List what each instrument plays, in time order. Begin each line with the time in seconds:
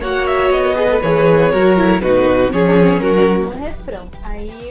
0.00 cello A#3, viola F#4, violin C#5 F#5
0.26 violin E5
0.50 cello B3, violin D#5
0.75 viola G#4, violin B4
0.89 viola A4
1.02 cello E3, viola G#4, violin C#5
1.52 cello F#3, viola F#4, violin A#4
1.76 viola E4
2.01 cello B2, viola D#4, violin F#4 B4
2.51 cello F3, viola C#4, violin G#4 C#5
2.99 cello F#3, violin F#4 A#4